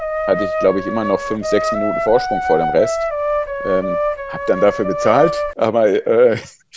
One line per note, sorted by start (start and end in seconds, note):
0.00 0.67 D#5
0.67 1.36 C#5
1.40 1.73 D#5
1.73 2.07 E5
2.07 2.76 F#5
2.77 3.10 E5
3.10 3.45 D5
3.46 3.80 C#5
3.80 4.15 D5
4.16 4.83 C#5
4.83 5.52 D5